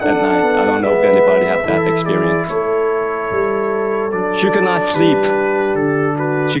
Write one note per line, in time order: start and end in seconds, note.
0.00 0.41 D4
0.00 0.81 D4
0.00 0.84 A4
0.00 0.82 F#5
0.41 0.80 B3
0.80 1.63 G#3
0.80 1.63 B3
0.80 1.65 B4
0.80 2.04 E5
1.64 2.46 E3
1.64 4.11 E4
1.64 2.03 A4
2.03 2.44 G#4
2.03 2.46 D5
2.47 3.31 A3
2.47 4.96 A4
2.47 4.11 C#5
3.31 4.12 G3
4.11 4.94 F#3
4.11 6.57 D4
4.11 4.94 D5
4.94 5.75 G3
4.94 6.15 G4
4.94 5.75 B4
5.75 6.57 D3
5.75 6.16 A4
6.15 6.57 F#4
6.15 6.57 B4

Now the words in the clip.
at night. I don't know if anybody have that experience. She could not sleep. She